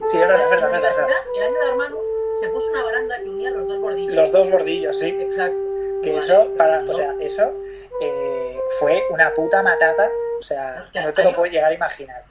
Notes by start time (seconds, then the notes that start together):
0.00 A4
0.30 B4
0.60 C5
1.25 B4
1.89 A4
3.17 G4
7.90 B4
8.53 C5
9.17 A#4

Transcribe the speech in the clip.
Sí, es verdad, es verdad, verdad. verdad. el año de Hermanus, se puso una baranda que unía los dos bordillos. Los dos bordillos, sí. Exacto. Que Vale, eso, para, o sea, eso eh, fue una puta matata. O sea, no te lo puedes llegar a imaginar.